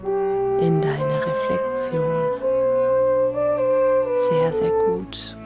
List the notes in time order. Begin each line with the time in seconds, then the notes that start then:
0.03 G4
0.97 C5
1.91 B4
2.40 C5
3.33 D5
3.57 C5
4.05 B4
4.51 A4